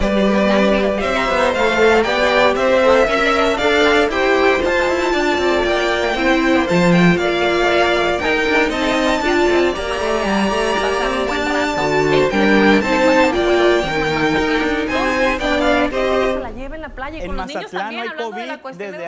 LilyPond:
<<
  \new Staff \with { instrumentName = "violin" } { \time 4/4 \tempo 4 = 117 d''2 e''4 f''4 | g''4 e''2 f''4 | g''4 a''2 g''4~ | g''4 a''8 g''8 f''2 |
g''4 a''2 ais''4~ | ais''2 a''2 | g''4 a''4 g''2~ | g''4 gis''4 g''8 f''8 dis''4 | }
  \new Staff \with { instrumentName = "violin" } { \time 4/4 b'2 c''2 | d''4 c''4 e''4 d''4 | c''2 d''2 | c''2 d''2 |
ais'4 dis''4 d''2~ | d''2.~ d''8 c''8 | ais'4 c''4 d''4 ais'4~ | ais'4 c''4 d''4 c''4 | }
  \new Staff \with { instrumentName = "viola" } { \time 4/4 g'2. a'4 | g'4. a'8 ais'4 a'4 | g'4 f'2. | e'4 f'2. |
dis'2 f'4 g'4~ | g'2. fis'4 | d'4 dis'4 f'4 dis'4~ | dis'2 d'4 g'4 | }
  \new Staff \with { instrumentName = "cello" } { \time 4/4 g2 c'8 b8 a4 | b4 c'4 cis'4 d'4 | e'4 f'8 e'8 d'8 c'8 ais4 | c'4 f4 ais2 |
dis'8 d'8 c'4 d'8 c'8 ais8 a8 | g8 a8 ais8 c'8 d'4 d4 | g4 c'4 ais4 dis4 | dis'8 d'8 c'4 b4 c'4 | }
>>